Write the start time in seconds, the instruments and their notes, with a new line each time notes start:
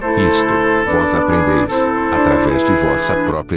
0.00 bassoon A3, clarinet E4, oboe A4, flute C5
0.84 bassoon B3, clarinet D4, flute D5
1.28 oboe G#4
1.67 bassoon C4, clarinet E4, oboe A4, flute C5
2.14 bassoon D4
2.48 bassoon E4, oboe G#4, flute B4
2.93 bassoon E3
3.13 clarinet D4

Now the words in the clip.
isto, vós aprendeis, através de vossa própria